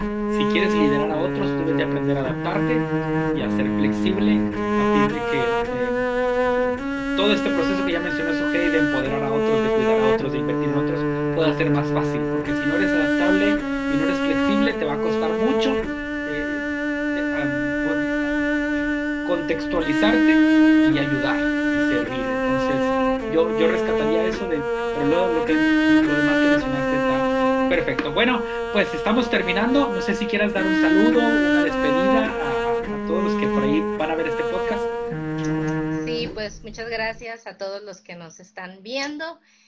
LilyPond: \new Staff \with { instrumentName = "cello" } { \time 4/4 \tempo 4 = 53 gis4 cis4 dis4 gis,4 | gis8 ais8 b4 cis'4 d'4 | a4 d2 d'4 | cis'4 a4 d'2~ |
d'4. dis'4 d'4 c'8~ | c'8 a4 ais4 dis'8 d'8 c'8~ | c'8 ais2~ ais8 dis'8 d'8 | c'8 ais8 gis4 ais4 dis4 | }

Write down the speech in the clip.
si quieres liderar a otros, debes de aprender a adaptarte, y a ser flexible a fin de que eh, todo este proceso que ya mencionó Sujei de empoderar a otros, de cuidar a otros, de invertir en otros, pueda ser más fácil, porque si no eres adaptable y no eres flexible, te va a costar mucho eh, eh, pues, contextualizarte y ayudar y servir. Entonces, yo, yo rescataría eso, de, pero lo, lo, que, lo demás que mencionaste está Perfecto. Bueno, pues estamos terminando. No sé si quieras dar un saludo, una despedida a, todos los que por ahí van a ver este podcast. Sí, pues muchas gracias a todos los que nos están viendo